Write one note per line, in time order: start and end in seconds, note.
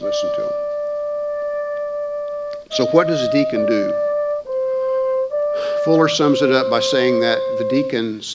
0.00 2.65 D5
2.70 3.55 D#5
3.55 4.43 D5
4.45 5.30 C5
5.30 6.18 D5
6.21 7.96 C5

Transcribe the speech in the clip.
listen to them. So, what does a deacon do? Fuller sums it up by saying that the deacon's